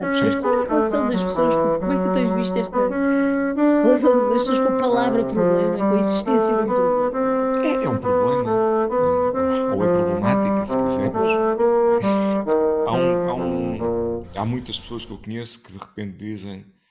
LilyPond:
\new Staff \with { instrumentName = "bassoon" } { \time 4/4 \tempo 4 = 135 cis'4 b8 a8 gis8 fis8 e4 | fis2 b8 cis'4. | d'4 b4 c'4 c4 | f4 g4 a4 b4 |
c'2 b4 a4 | b4 c'4 f4 g4 | c4 a4 ais4 g4 | dis4 f4 f,4 ais,4 | }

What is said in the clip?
Mas qual é a relação das pessoas, com, como é que tu tens visto esta relação das pessoas com a palavra problema, com a existência de um problema, não é? É, é um problema, hum, ou é problemática, se quisermos. É? Há um, há um, há muitas pessoas que eu conheço que de repente dizem: